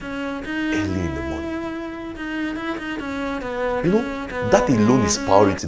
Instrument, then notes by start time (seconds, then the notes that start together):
cello
0.00 C#4
0.45 D#4
0.87 E4
2.15 D#4
2.56 E4
2.78 D#4
2.99 C#4
3.41 B3
3.86 C#4
4.30 B3
4.71 G#3
5.14 C#4